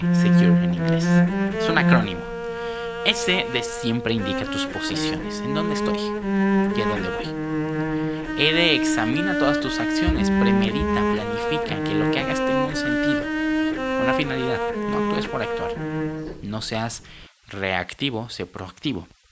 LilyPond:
\new Staff \with { instrumentName = "cello" } { \time 4/4 \tempo 4 = 118 f4. e8 f8 g8 a8 f8 | ais1~ | ais16 c'8 cis'8 dis'8 dis8 gis4.~ gis16~ | gis16 g4 gis8 ais8 dis4.~ dis16~ |
dis16 dis'4.~ dis'16 d'4 dis'4 | g4 gis4 ais4 dis4 | c'4 d'4 dis'4 c'4 | ais4 gis4 ais4 dis4 | }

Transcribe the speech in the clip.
-E, secure en inglés. Es un acrónimo. S de siempre indica tus posiciones. ¿En dónde estoy? ¿Y dónde voy? E de examina todas tus acciones. Premedita, planifica, que lo que hagas tenga un sentido. Una finalidad. No actúes por actuar. No seas reactivo, sé proactivo.